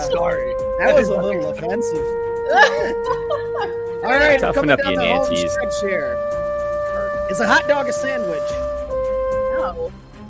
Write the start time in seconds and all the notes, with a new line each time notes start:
0.00 C5
1.62 A#4
4.84 D5
8.89 C5